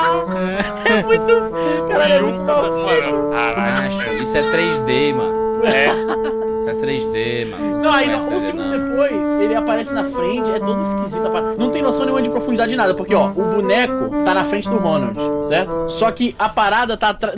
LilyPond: \new Staff \with { instrumentName = "bassoon" } { \time 4/4 \tempo 4 = 119 e8 fis8 gis4 a4 e4 | fis4 e4 d4 g4 | a1~ | a2. d'4~ |
d'4 cis'4 d'4. cis'8 | b8 a8 g4 a4 d4~ | d2 g8 a8 b8 c'8 | d'4 g4 d4 e4 | }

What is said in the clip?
É muito. Caralho, é muito mal feito. Mano, caralho. Macho, isso é 3D, mano. É, Isso é 3D, mano. Não, aí conhece um 3D segundo não, mano. depois, ele aparece na frente, é todo esquisito. Não tem noção nenhuma de profundidade de nada, porque, ó, o boneco tá na frente do Ronald, certo? Só que a parada tá atrás.